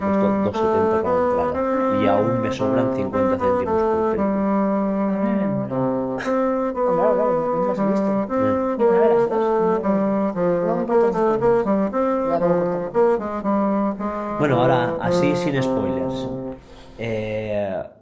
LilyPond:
\new Staff \with { instrumentName = "bassoon" } { \time 4/4 \tempo 4 = 116 g4 a4 b4 c'4~ | c'4 c4 c'8 b8 a4 | g2. c4 | c'4 b2 g4 |
c'4 ais4 a4 g4 | f4 ais8 a8 ais8 g8 c'4 | f4 ais8 gis8 g4 gis4 | e4 f4 c2 | }